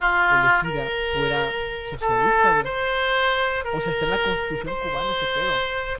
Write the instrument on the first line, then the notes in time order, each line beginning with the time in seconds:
oboe
0.01 F4
0.63 A#4
2.00 A4
2.64 C5
3.64 A#4
4.66 C5